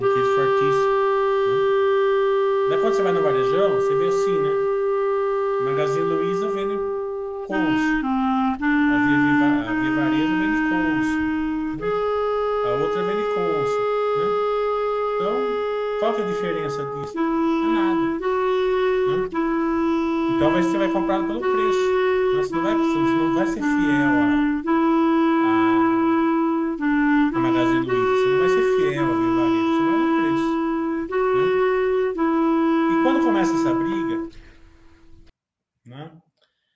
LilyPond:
\new Staff \with { instrumentName = "clarinet" } { \time 4/4 \tempo 4 = 56 g'1~ | g'2. dis'8 c'8 | d'4 dis'2 gis'4~ | gis'1 |
e'4 fis'4 e'2 | fis'4 e'4 d'4 e'4~ | e'4 d'8 e'8 fis'4 e'4~ | e'4 fis'4 e'2 | }